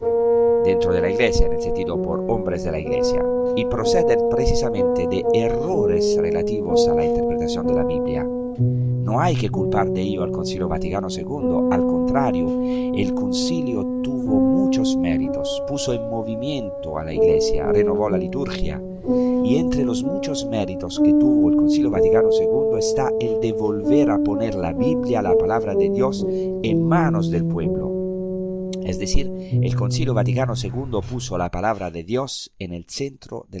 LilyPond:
\new Staff \with { instrumentName = "tuba" } { \time 4/4 \tempo 4 = 63 ais2 fis4 b4 | ais4 b8 ais8 gis4 ais4 | b4 b,4 fis2 | b2. c'4 |
cis'2 a8 gis8 fis4 | b4 cis'4 d'4 a4~ | a4 d'8 cis'8 b8 a8 g8 fis8 | e4 fis2 b,4 | }